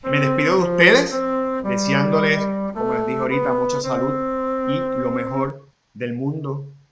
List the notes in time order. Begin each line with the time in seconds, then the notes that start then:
0.03 C4
0.57 F3
1.10 C4
1.63 G3
2.74 A3
3.29 B3
3.83 C4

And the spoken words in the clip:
Me despido de ustedes deseándoles, como les dije ahorita, mucha salud y lo mejor del mundo,